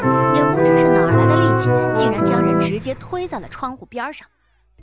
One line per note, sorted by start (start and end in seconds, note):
0.00 0.28 C3
0.00 0.54 C4
0.00 1.61 E4
0.00 0.55 A4
0.28 0.53 D3
0.53 1.07 E3
0.53 1.09 B3
0.53 1.07 G4
1.07 1.63 A2
1.07 1.64 C4
1.07 2.15 F#4
1.61 2.17 B2
1.61 1.91 B3
1.61 2.15 D#4
1.91 2.17 A3
2.16 2.72 E3
2.16 2.71 G3
2.16 2.72 B3
2.16 2.70 E4